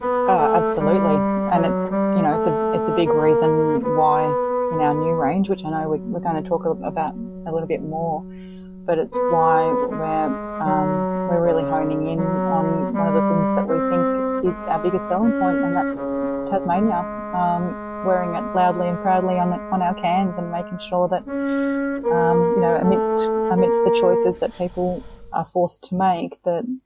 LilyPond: \new Staff \with { instrumentName = "bassoon" } { \time 4/4 \tempo 4 = 79 b8 a8 g4 fis8 g8 a4 | ais4 b2 fis4~ | fis1 | b4 gis4 fis4 cis4 |
fis4 g4 c'4 gis4 | cis'4 cis4 gis2~ | gis1 | cis'4 ais4 a4 ais4 | }